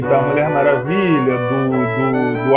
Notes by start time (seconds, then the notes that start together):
0.00 B2 B3 D4 F#4
0.43 B3 D4 F#4 B4
0.84 F#3 F#4 A#4 C#5
1.28 B3 B4 D5
1.67 C#4 A4 E5
1.74 E4
2.12 D4 F#5
2.34 E4 G5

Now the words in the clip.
da Mulher Maravilha, do, do, do